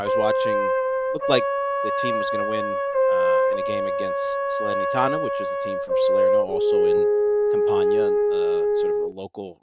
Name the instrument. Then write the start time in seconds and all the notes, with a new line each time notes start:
horn
0.03 C5
1.20 C#5
2.94 C5
3.52 C#5
5.88 C5
6.48 G#4